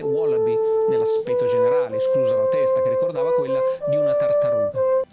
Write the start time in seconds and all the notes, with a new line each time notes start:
0.00 A4
1.25 B4
1.90 C5
3.14 B4
3.45 C5
3.80 D5
4.74 C5